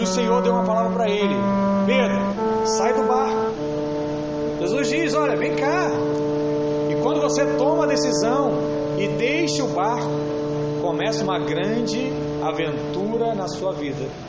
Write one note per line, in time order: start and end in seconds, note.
0.00 1.18 F#3
1.18 2.35 G3
2.35 3.53 A3
3.53 14.12 D3